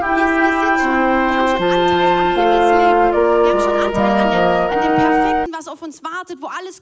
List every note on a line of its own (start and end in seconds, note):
0.00 0.78 E4
0.00 1.58 E4
0.00 0.78 G4
0.00 1.59 G5
0.78 1.58 C4
0.78 3.12 C5
1.58 2.35 F3
1.58 3.92 F4
1.58 2.36 A5
2.35 3.12 A3
2.35 3.12 F5
3.12 3.52 A#3
3.12 5.46 A#4
3.12 3.90 D5
3.52 3.91 G#3
3.92 4.31 G3
3.92 4.70 A#3
3.92 4.68 D#5
4.31 4.70 F3
4.68 5.46 D#3
4.68 5.46 D#4
4.68 5.46 F#5